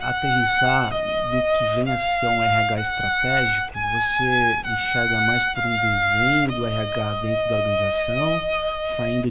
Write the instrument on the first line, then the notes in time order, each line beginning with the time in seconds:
violin
0.00 F#5
0.91 D#5
1.86 F5
2.76 F#5
3.73 G#5
4.63 F#5
5.55 F5
6.49 D#5